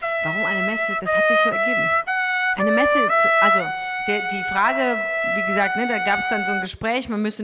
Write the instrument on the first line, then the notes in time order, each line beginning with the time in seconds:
trumpet
0.01 E5
1.05 D#5
1.51 E5
2.06 F#5
2.58 D5
3.09 E5
3.59 F#5
4.63 E5
5.63 F#5